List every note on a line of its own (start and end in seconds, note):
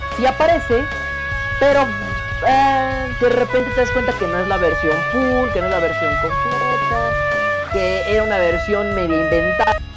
0.00 3.48 C#5
3.48 4.18 B4
4.19 5.58 D5
5.59 6.28 E5
6.28 6.95 C#5
6.95 7.64 D5
7.69 9.09 E5
9.09 9.78 D#5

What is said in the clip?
sí aparece, pero eh, de repente te das cuenta que no es la versión full, que no es la versión completa, que era una versión media inventada,